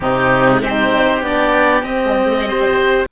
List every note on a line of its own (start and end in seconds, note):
0.00 0.62 C3
0.00 0.62 C4
0.00 0.61 D#4
0.00 0.61 G4
0.61 1.21 C4
0.61 1.21 D#4
0.61 2.45 G4
0.61 1.24 C5
1.21 1.82 B3
1.21 1.82 D4
1.21 1.83 D5
1.82 2.43 C4
1.82 3.05 C4
1.82 3.05 D#5
2.47 3.06 G4
2.47 3.06 C5